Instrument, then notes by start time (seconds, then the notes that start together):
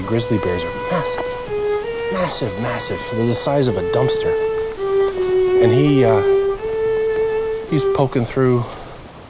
viola
0.00 B4
1.46 G#4
1.83 A#4
2.18 B4
3.66 A4
4.77 G4
5.12 F#4
5.84 G4
6.58 A4
7.68 G4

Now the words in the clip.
Grizzly bears are massive. Massive, massive. They're the size of a dumpster. And he, uh, he's poking through